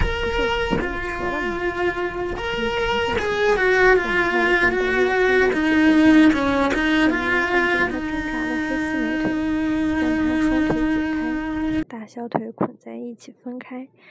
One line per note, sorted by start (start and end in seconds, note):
0.00 0.77 A#4
0.80 2.36 F4
2.36 3.15 A#4
3.19 3.56 G#4
3.56 3.96 F#4
3.96 4.71 F4
4.71 5.50 F#4
5.53 6.32 D#4
6.32 6.72 C#4
6.74 7.10 D#4
7.10 7.89 F4
7.89 11.83 D#4